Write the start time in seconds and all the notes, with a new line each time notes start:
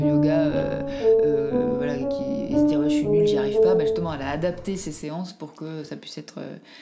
0.00 D4
0.51 C#4
1.00 A3
1.50 B3
2.00 C#4
2.52 D4
3.03 G#3
3.53 A3